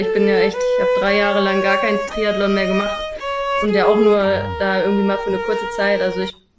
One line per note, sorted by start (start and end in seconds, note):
0.00 0.53 A4
0.53 1.05 B4
1.05 2.11 C#5
2.11 3.16 D#5
3.20 3.67 C#5
3.67 4.20 G#4
4.22 6.30 A#4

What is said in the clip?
ich bin ja echt, ich habe drei Jahre lang gar kein Triathlon mehr gemacht und ja auch nur da irgendwie mal für eine kurze Zeit. Also ich